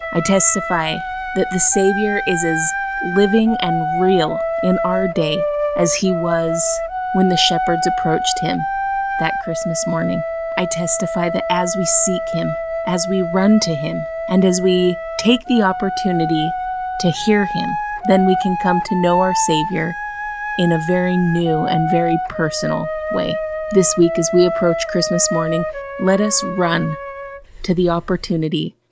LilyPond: \new Staff \with { instrumentName = "flute" } { \time 4/4 \tempo 4 = 70 e''4 fis''4 g''2 | fis''4 e''4 d''4 e''4 | fis''2 g''4 e''4~ | e''1~ |
e''2 fis''2 | gis''4 fis''8 gis''8 a''4 gis''4~ | gis''4 fis''4 dis''2 | e''4 dis''4 cis''2 | }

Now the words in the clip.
I testify that the Savior is as living and real in our day as he was when the shepherds approached him that Christmas morning. I testify that as we seek him, as we run to him, and as we take the opportunity to hear him, then we can come to know our Savior in a very new and very personal way. This week, as we approach Christmas morning, let us run to the opportunity